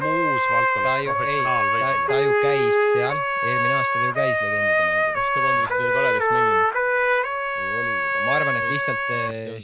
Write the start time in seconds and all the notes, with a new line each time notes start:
0.00 C5
1.05 C#5
2.08 G#4
3.09 C#5
4.15 D#5
5.14 C#5
5.69 B4
6.19 A4
6.74 B4
7.23 C#5